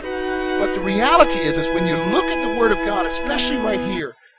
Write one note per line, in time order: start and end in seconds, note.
0.00 0.80 D#4
0.00 0.82 F#4
0.00 4.00 B4
0.00 0.82 F#5
0.82 3.22 E4
0.82 4.00 E4
0.82 4.00 G#5
3.22 4.00 B3